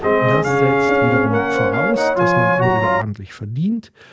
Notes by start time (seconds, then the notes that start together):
0.00 G#3 C4 G#4 D#5
0.44 C#3 C#4 F5
0.88 C#4
1.08 C4
1.30 A#3 A#4 F#5
1.54 C5
1.72 C#5 F5
1.96 D#4 F#5
2.15 F3 F4 G#5
2.58 F#3 F#4 A#5
2.82 F4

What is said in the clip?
Das setzt wiederum voraus, dass man entweder ordentlich verdient